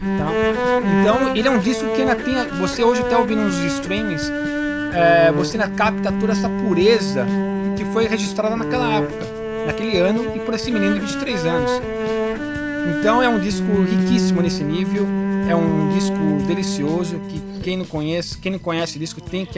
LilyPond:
\new Staff \with { instrumentName = "cello" } { \time 4/4 \tempo 4 = 109 g8 a8 b8 g8 c'8 b8 a4 | d'8 cis'8 b4 cis'4 d'4~ | d'4 d4 g2~ | g2.~ g8 d8~ |
d8 a2. d'8 | cis'8 b4 a4 d'4.~ | d'8 fis2 g4.~ | g1 | }